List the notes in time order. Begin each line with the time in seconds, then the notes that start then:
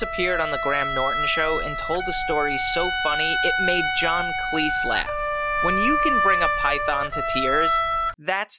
0.00 E5
1.99 F#5
5.06 D5
7.10 E5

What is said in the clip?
appeared on The Graham Norton Show and told a story so funny it made John Cleese laugh. When you can bring a python to tears, That's